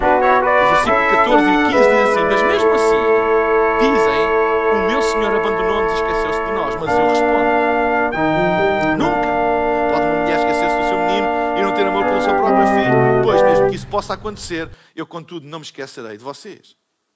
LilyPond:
<<
  \new Staff \with { instrumentName = "trumpet" } { \time 4/4 \tempo 4 = 140 b'8 cis''8 d''4 e''4 fis''4 | e''4 d''4 cis''2~ | cis''1~ | cis''1 |
f''2. g''4~ | g''4 f''2.~ | f''1~ | f''4 dis''2 d''4 | }
  \new Staff \with { instrumentName = "flute" } { \time 4/4 fis'4 b'4 a'2 | b'2 a'2~ | a'1~ | a'1 |
ais'1~ | ais'1~ | ais'1 | gis'8 g'4. fis'4 g'4 | }
  \new Staff \with { instrumentName = "trombone" } { \time 4/4 d'8 e'8 fis'4 e'4 d'4 | b4 e'2.~ | e'1~ | e'1 |
d'2. dis'4~ | dis'4 d'2.~ | d'1~ | d'4 g4 a4 b4 | }
  \new Staff \with { instrumentName = "tuba" } { \time 4/4 b2 cis'4 d'4 | gis2 a2~ | a1~ | a1 |
ais2. dis8 f8 | g8 dis8 ais2.~ | ais1 | b4 c'4 c4 g4 | }
>>